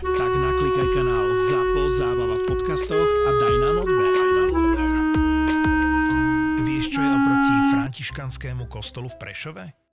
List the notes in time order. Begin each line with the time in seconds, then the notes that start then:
0.02 F#4
2.88 G#4
3.83 F#4
4.52 E4
4.75 D#4
6.90 C#4